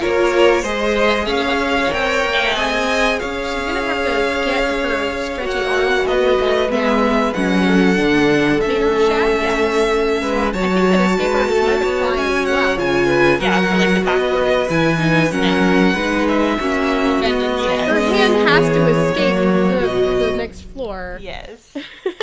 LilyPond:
<<
  \new Staff \with { instrumentName = "violin" } { \time 4/4 \tempo 4 = 94 cis''4 dis''4 f''4 g''4 | gis''4 f''2.~ | f''8 fis''4 dis''4 e''4 fis''8~ | fis''4. e''2~ e''8~ |
e''8 a''2~ a''8 gis''8 fis''8 | gis''4 fis''4 dis''4 gis''4 | fis''4. e''4. dis''4~ | dis''4 cis''2 dis''4 | }
  \new Staff \with { instrumentName = "violin" } { \time 4/4 ais'4 c''4 cis''2 | dis''4 cis''2.~ | cis''4. b'2~ b'8 | a'1 |
b'8 cis''4 b'8 a'8 cis''4.~ | cis''8 b'8 ais'4 b'2 | ais'4 b'4 fis'2 | gis'2 fis'2 | }
  \new Staff \with { instrumentName = "viola" } { \time 4/4 f'4 gis'2 ais'4 | gis'1~ | gis'8 fis'2 b4 cis'8~ | cis'8 d'4 cis'2~ cis'8~ |
cis'8 fis'2.~ fis'8 | f'4 fis'2 e'8 dis'8 | cis'4 dis'4 cis'4 b4~ | b2 ais4 fis4 | }
  \new Staff \with { instrumentName = "cello" } { \time 4/4 ais4 gis4 cis'4 c'8 ais8 | c'4 cis'2.~ | cis'8 ais4 b8 a8 gis4 fis8~ | fis8 d4 a2~ a8 |
gis8 fis4 gis8 a8 b8 cis'4 | cis4 fis4 b4 e4 | fis4 gis4 ais4 b4 | gis4 e4 fis4 b,4 | }
>>